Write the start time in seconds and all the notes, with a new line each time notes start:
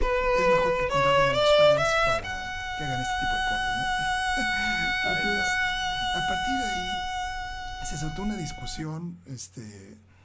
0.01 B4
0.89 C#5
1.33 D5
1.77 E5
2.23 F#5